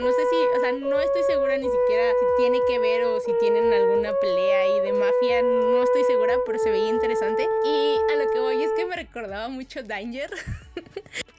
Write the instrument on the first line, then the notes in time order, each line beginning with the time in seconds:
horn
0.00 B4
0.81 C#5
1.62 B4
3.24 A#4
4.05 C#5
4.85 B4
6.46 A4